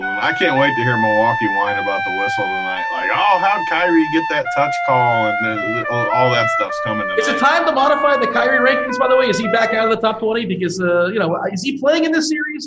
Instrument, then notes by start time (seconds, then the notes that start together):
trumpet
0.00 F#5
0.55 A5
1.65 G5
2.76 A5
4.44 F5
5.55 E5
5.83 D5
6.09 E5
6.68 D5
7.76 C#5
8.32 D5
8.88 B4
9.42 E5